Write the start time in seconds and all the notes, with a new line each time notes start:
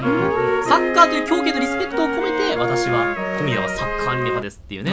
0.00 A#3 C#4 F4 C#5
0.32 F#4 A#4
0.64 C4 F4 G#4 D#5
0.94 D#4
1.26 C#4 F5
1.90 A#3 A#4 F#5
2.20 D#4 C5
2.53 F4 C#5 F5
2.85 G#3
3.15 F#3 A#4 D#5
3.51 C5
3.66 A#4
3.77 G#3 G#4 C5
4.11 F#4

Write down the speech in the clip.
うんうんサッカーという競技のリスペクトを込めて私は今夜はサッカーアニメ派ですっていうね。